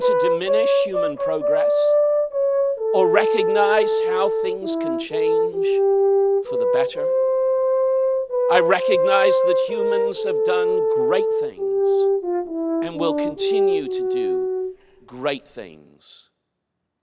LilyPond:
\new Staff \with { instrumentName = "horn" } { \time 4/4 \tempo 4 = 130 b'4 cis''4 d''8 cis''8 d''4~ | d''4 cis''4 a'2~ | a'2 e'4 a'4 | g'2 b'4 c''4~ |
c''2 b'4 c''4~ | c''4 ais'4 a'2~ | a'4 g'4. f'8 e'4 | d'4 g'4 fis'2 | }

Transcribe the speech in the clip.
to diminish human progress or recognize how things can change for the better. I recognize that humans have done great things and will continue to do great things.